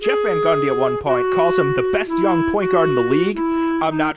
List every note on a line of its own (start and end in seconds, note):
0.00 1.03 G#4
1.05 2.06 F#4
2.06 2.57 E4
2.57 3.32 F#4
3.32 3.84 E4
3.87 4.12 D#4